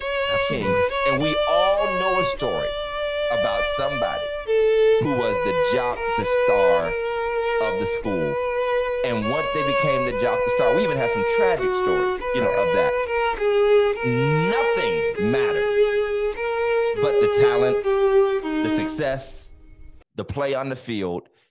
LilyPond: \new Staff \with { instrumentName = "violin" } { \time 4/4 \tempo 4 = 101 cis''4 b'8 cis''8 d''4 cis''4 | d''2.~ d''8 a'8~ | a'8 b'4. ais'8 b'4 ais'8~ | ais'4. b'2 cis''8~ |
cis''4 b'4. ais'4 fis'8~ | fis'8 b'4. ais'8 gis'4 ais'8~ | ais'4. gis'2 ais'8~ | ais'8 gis'4. g'4 dis'4 | }